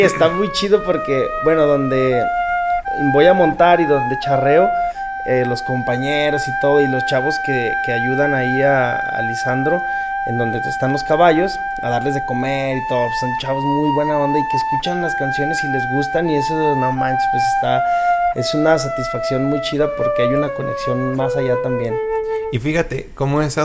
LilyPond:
\new Staff \with { instrumentName = "flute" } { \time 4/4 \tempo 4 = 85 cis''4 dis''2 f''4 | g''4 gis''4 f''4 g''4~ | g''1~ | g''1~ |
g''2 a''4 ais''4 | a''4 g''2 a''4 | g''4 f''4 e''2 | d''4 cis''4 b'4 a'4 | }